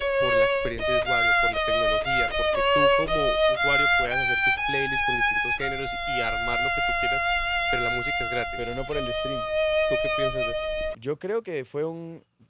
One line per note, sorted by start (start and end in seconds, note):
0.00 0.74 C#5
0.79 1.04 D#5
1.05 1.53 F5
1.53 2.03 D#5
2.04 2.30 F5
2.30 2.54 D#5
2.54 3.05 C#5
3.07 3.56 D#5
3.56 4.07 F5
4.10 4.57 G5
4.57 5.59 G#5
5.59 8.90 F5
8.92 10.95 D#5